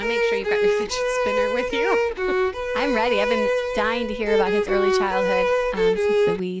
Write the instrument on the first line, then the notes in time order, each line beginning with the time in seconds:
violin
0.00 A#4
0.44 G#4
0.89 B4
1.69 A#4
2.17 F#4
2.53 B4
4.26 A4
4.45 G#4
4.68 F#4
5.10 B4
5.76 A4
5.95 G#4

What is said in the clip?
to make sure you've got your fidget spinner with you. I'm ready. I've been dying to hear about his early childhood um, since we